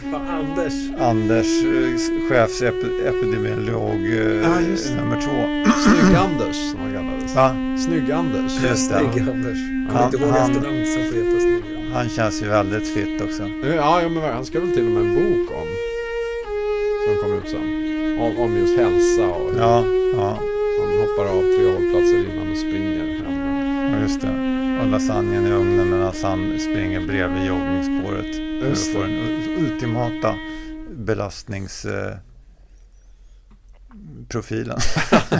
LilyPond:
\new Staff \with { instrumentName = "viola" } { \time 4/4 \tempo 4 = 62 cis'4 e'4. fis'4. | e'4 d'2 c'4~ | c'2~ c'8 cis'8 dis'8 f'8 | dis'2. f'4 |
ais'4 gis'4 dis'4 f'4 | fis'4 gis'4 fis'8 f'8 dis'4 | cis'4 c'4 f'4 dis'4 | cis'4 dis'2. | }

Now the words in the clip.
Anders. Anders, eh, chefsepidemiolog eh, Ja, det. nummer två. Snygg-Anders som han kallades. Va? Snygg-Anders. Just det. Snygg Anders. Jag kommer Han- inte ihåg han- efternamnet som får heta Snygg Anders. Han känns ju väldigt fit också. Ja, ja men han ska väl till och med en bok om. Som kom ut sen. Om, om just hälsa och hur Ja, ja, han hoppar av tre hållplatser innan och springer hem. ja just det. Och lasagnen i ugnen medan han springer bredvid joggingspåret. För att få den ultimata belastnings... Eh.